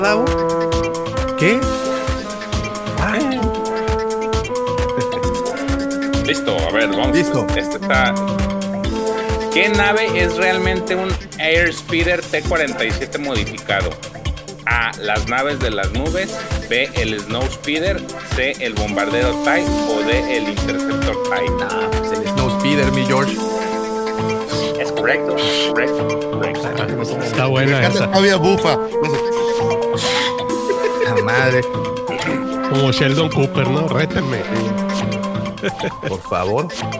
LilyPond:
\new Staff \with { instrumentName = "bassoon" } { \time 4/4 \tempo 4 = 54 e4 c'4 gis4 a4 | b4 cis'4 d'4 g4 | a2 d2~ | d1~ |
d4 d'4. cis'8 b8 a8 | g4 a4 d2~ | d4 g8 a8 ais4 b4~ | b4 c'4 fis4 g4 | }